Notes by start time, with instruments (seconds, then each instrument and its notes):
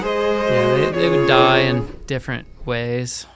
0.00 cello G#3, viola G#4, violin C5 D#5
0.48 viola F#4
0.92 cello C#3, viola F4, violin G#4 C#5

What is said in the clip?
yeah, they they would die in different ways.